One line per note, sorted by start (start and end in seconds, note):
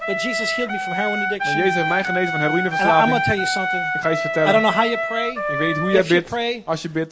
0.00 0.67 E5
0.68 1.35 F#5
1.39 2.03 G5
2.03 2.70 F#5
2.71 3.36 G5
3.36 4.03 F#5
4.03 5.35 E5
5.35 6.02 D5